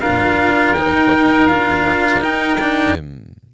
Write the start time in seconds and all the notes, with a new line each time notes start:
0.00 D4 F4 A#4 F5
0.73 D#4 G5
1.47 D4 F4 F5
2.20 D#4 G5
2.60 D4